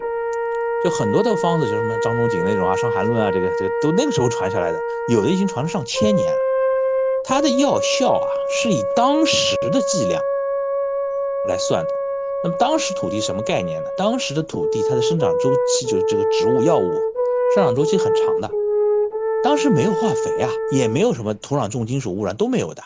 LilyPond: \new Staff \with { instrumentName = "horn" } { \time 4/4 \tempo 4 = 91 ais'1~ | ais'1~ | ais'4 c''2 cis''4~ | cis''1~ |
cis''1~ | cis''2 a'4 b'4 | a'2 b'4 a'4 | gis'4 a'2. | }